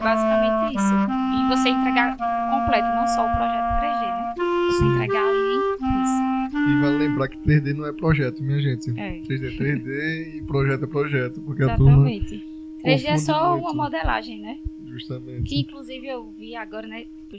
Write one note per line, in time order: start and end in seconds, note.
0.00 0.71 A3
0.73 1.07 G3
1.07 2.16 C4
2.19 4.35 A#3
4.36 5.06 F4
5.06 5.78 G4
5.78 6.51 C4
6.51 7.23 D4
7.23 17.33 D#4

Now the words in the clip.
basicamente isso. E você entregar completo, não só o projeto 3D, né? Você Sim. entregar além disso. E vale lembrar que 3D não é projeto, minha gente. É. 3D é 3D e projeto é projeto, porque Exatamente. a turma 3D é só muito. uma modelagem, né? Justamente. Que inclusive eu vi agora, né? Tipo,